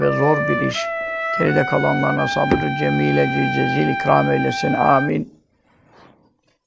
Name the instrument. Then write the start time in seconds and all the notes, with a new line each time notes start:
trumpet
0.00 D5
0.74 E5
1.47 F#5
2.18 G5